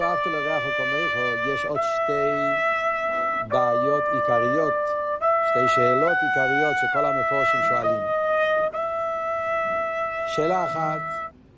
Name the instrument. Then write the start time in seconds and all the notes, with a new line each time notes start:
trumpet
0.00 D5
1.74 E5
3.50 D5
5.20 E5
6.07 F#5
6.94 E5
7.82 D#5
8.73 E5